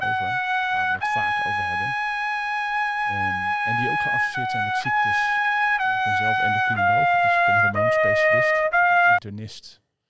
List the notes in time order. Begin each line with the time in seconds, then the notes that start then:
0.00 F#5
1.00 G#5
4.34 F#5
4.84 G#5
5.79 F#5
6.76 F5
7.74 D#5
8.71 F5